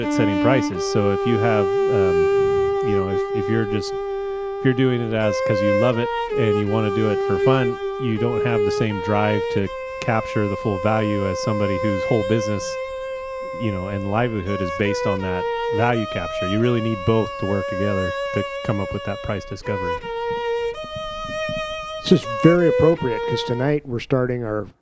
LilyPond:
\new Staff \with { instrumentName = "violin" } { \time 4/4 \tempo 4 = 81 d'4 g'2.~ | g'2. c''4 | ais'8 gis'8 g'2 gis'4 | ais'4 c''2.~ |
c''2.~ c''8 cis''8 | b'8 ais'4 dis''4 cis''4.~ | cis''2~ cis''8 b'8 ais'4 | dis''2 cis''8 b'8 ais'4 | }